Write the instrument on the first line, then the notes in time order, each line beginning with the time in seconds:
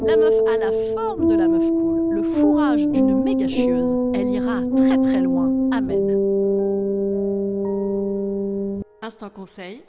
tuba
0.00 A3
1.18 E4
2.33 D4
2.93 C4
3.55 B3
4.71 C4
5.88 G3